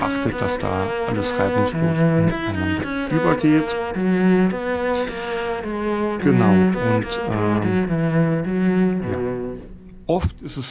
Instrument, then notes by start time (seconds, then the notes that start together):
cello
0.00 C#4
0.31 B3
0.60 A#3
1.15 B3
1.72 E3
2.30 E4
2.54 D#4
2.83 C#4
3.10 B3
3.38 A#3
3.95 F#3
4.50 B3
5.08 A#3
5.63 G#3
6.22 F#3
6.73 B3
7.02 A#3
7.34 G#3
7.63 F#3
7.88 E3
8.45 F#3
9.01 B2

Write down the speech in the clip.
achtet, dass da alles reibungslos ineinander übergeht. Genau, und ähm, ja, Oft ist es